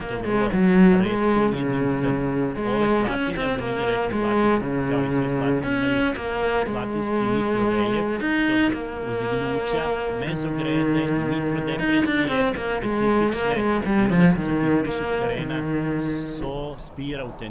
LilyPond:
\new Staff \with { instrumentName = "cello" } { \time 4/4 \tempo 4 = 117 ais8 gis8 fis4 gis4 cis4~ | cis4 gis4 cis'8 c'8 ais4 | gis4 cis2 cis'4 | ais4 gis2. |
dis'4 ais2. | dis2. dis'8 d'8 | c'8 ais8 gis4 ais8 gis8 g8 f8 | dis4 ais4 dis2 | }